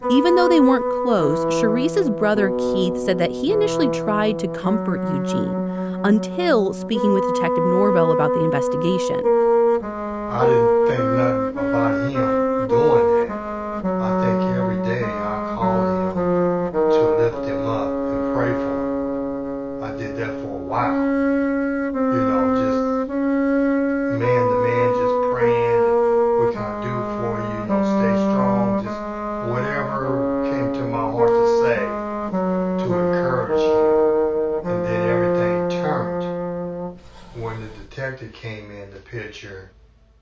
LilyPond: \new Staff \with { instrumentName = "bassoon" } { \time 4/4 \tempo 4 = 52 b4 e4 b,4 e4 | fis2 b2 | ais8 gis8 ais8 c'8 cis'8 c'8 ais8 gis8 | fis4 gis8 fis8 f8 dis8 cis4~ |
cis2 cis'4 c'4 | cis'4 b4 ais4 gis4 | g4 gis4 cis4 ais8 gis8 | fis8 f8 dis4 f2 | }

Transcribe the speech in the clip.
Even though they weren't close, Sherese's brother Keith said that he initially tried to comfort Eugene until speaking with Detective Norvell about the investigation. I didn't think nothing about him doing that. I think every day I called him to lift him up and pray for him. I did that for a while. You know, just man to man, just praying what can I do for you? You know, stay strong. Just whatever came to my heart to say to encourage him. And then everything turned when the detective came in the picture.